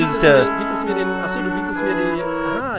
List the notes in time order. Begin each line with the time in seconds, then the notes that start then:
0.00 A3 C#4 E4 A4
0.44 G#3
0.86 F#3 F#4
1.33 D4
1.73 E3 G#4 B4
2.16 E4 A#4 C#5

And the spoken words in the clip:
ist es der. Mir, bietest mir den, achso, du bietest mir die, ah,